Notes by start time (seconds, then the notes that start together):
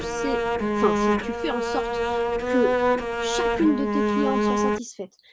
0.00 A#3
0.59 G#3
1.21 A#3
2.40 B3
2.98 A#3
3.59 G#3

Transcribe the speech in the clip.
sais enfin si tu fais en sorte que chacune de tes clientes soit satisfaite,